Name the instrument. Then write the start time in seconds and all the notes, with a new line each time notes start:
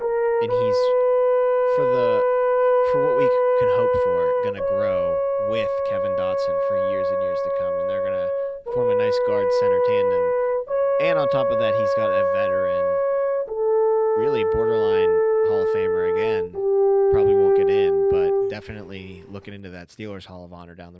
horn
0.00 A#4
0.48 B4
4.57 C#5
8.66 B4
10.67 C#5
13.47 A4
16.53 G4